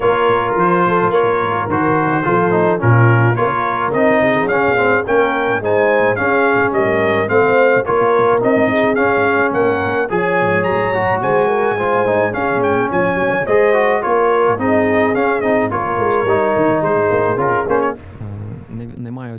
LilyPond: <<
  \new Staff \with { instrumentName = "trumpet" } { \time 4/4 \tempo 4 = 107 cis''4 c''4 cis''4 c''4~ | c''4 ais'4 cis''4 dis''4 | f''4 g''4 gis''4 f''4 | dis''4 f''4 cis''4 dis''4 |
f''4 fis''4 gis''4 ais''4 | gis''2 f''8 g''8 gis''4 | dis''4 cis''4 dis''4 f''8 dis''8 | cis''2 c''4 ais'8 c''16 cis''16 | }
  \new Staff \with { instrumentName = "horn" } { \time 4/4 ais'4. a'8 ais'2 | a'4 f'4 ais'4. gis'8~ | gis'4 ais'4 c''4 gis'4 | ais'4 c''4 ais'4. gis'8~ |
gis'4 ais'4 cis''2 | c''8 ais'8 c''4 gis'4 cis''4 | c''4 ais'4 gis'2 | ais'2 gis'2 | }
  \new Staff \with { instrumentName = "trombone" } { \time 4/4 f'2. fis'4 | f'8 dis'8 cis'4 f'4 dis'4 | cis'8 c'8 cis'4 dis'4 cis'4~ | cis'4 c'4 f'4 dis'4 |
cis'2 gis'4. fis'8~ | fis'4 f'8 dis'8 cis'2 | gis'8 fis'8 f'4 dis'4 cis'8 dis'8 | f'4 dis'2 f'8 cis'8 | }
  \new Staff \with { instrumentName = "tuba" } { \time 4/4 ais4 f4 ais4 dis4 | f4 ais,4 ais4 c'4 | cis'4 ais4 gis4 cis'4 | g4 a4 ais4 c'4 |
cis'4 ais4 f4 fis4 | gis2 cis'4 f8 fis8 | gis4 ais4 c'4 cis'8 c'8 | ais8 gis8 g8 dis8 gis8 ais8 cis'8 ais8 | }
>>